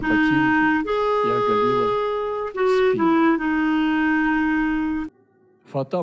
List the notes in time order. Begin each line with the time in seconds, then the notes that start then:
0.01 D#4
0.83 G#4
2.54 F#4
2.96 E4
3.37 D#4